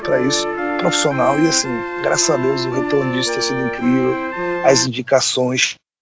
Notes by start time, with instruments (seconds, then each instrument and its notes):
0.00 bassoon D3, viola F4, trumpet A4 D5
0.56 bassoon D4, trumpet F5
1.10 bassoon C4, viola E4, trumpet C5 G5
1.62 bassoon F4, viola F4, trumpet A5
2.19 bassoon E4
2.71 bassoon D4, trumpet D5
2.99 bassoon C4
3.24 bassoon A#3, trumpet G5
3.79 bassoon C4, viola E4, trumpet C5
4.31 bassoon F3, viola F4, trumpet A5
4.62 viola E4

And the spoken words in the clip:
para isso, profissional. E assim, graças a Deus, o retorno disso tem sido incrível. As indicações